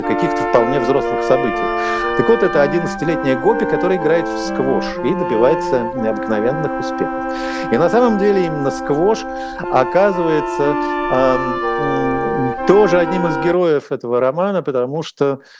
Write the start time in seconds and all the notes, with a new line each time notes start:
0.00 D4 F4 A4 F5
0.50 C4
0.97 A#3
1.04 D5
1.51 A3
1.99 A#3 G5
2.51 G3
2.97 C4 E4 C5
3.43 A#3 D4
3.95 A3 E4
4.44 G3
4.93 F3 F4 A5
5.90 C4 E4 G5
9.60 F4 A5
10.10 E4
10.60 D4 D5
11.11 C4
11.60 A#3 G5
12.56 C4 E4 C5
13.05 A#4